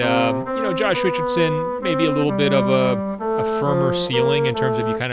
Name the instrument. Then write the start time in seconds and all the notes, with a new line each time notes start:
bassoon
0.00 C3
0.45 C4
0.92 B3
1.81 C4
2.27 G3
3.18 A3
3.64 F3
4.11 A#3
4.52 A3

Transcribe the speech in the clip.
um, you know Josh Richardson maybe a little bit of a a firmer ceiling in terms of you kind